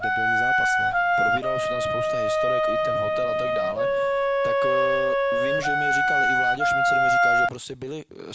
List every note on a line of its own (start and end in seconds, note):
0.00 0.92 F#5
0.92 1.39 F5
1.41 3.75 D#5
3.75 5.62 C#5
5.62 6.56 F#5
6.58 7.49 F5